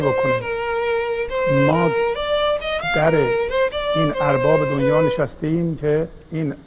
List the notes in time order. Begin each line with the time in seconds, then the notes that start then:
0.00 C5
0.41 A#4
1.29 C5
1.72 A#4
2.15 D5
2.61 D#5
2.81 F5
3.06 A#4
3.49 C5
3.71 D5
4.13 C5
4.78 B4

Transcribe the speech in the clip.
بکنه. ما در این ارباب دنیا نشسته ایم که این